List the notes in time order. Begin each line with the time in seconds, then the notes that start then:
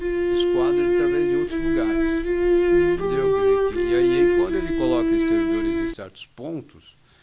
0.00 F4
1.50 E4
2.24 F4
2.99 G4
3.73 F4
4.48 E4